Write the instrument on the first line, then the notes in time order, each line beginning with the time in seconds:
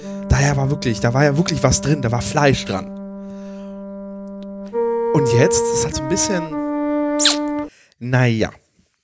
bassoon
0.00 G3
4.72 A#3
5.90 D#4
6.49 D4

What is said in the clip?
daher war wirklich, da war ja wirklich was drin, da war Fleisch dran. Und jetzt ist halt so ein bisschen, naja.